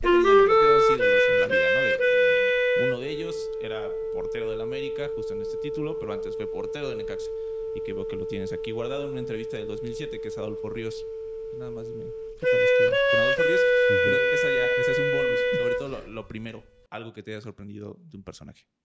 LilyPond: \new Staff \with { instrumentName = "clarinet" } { \time 4/4 \tempo 4 = 121 f'8 g'8 a'4 b'4 c''4 | b'2 a'2~ | a'1~ | a'1~ |
a'1~ | a'1~ | a'4 b'4 cis''4 b'4~ | b'1 | }